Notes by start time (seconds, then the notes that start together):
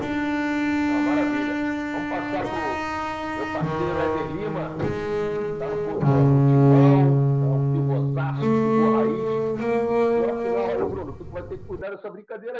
0.00 D4
2.43 D#4
3.61 D#3
4.83 G#3
6.02 C#3
8.41 A3
9.59 A#3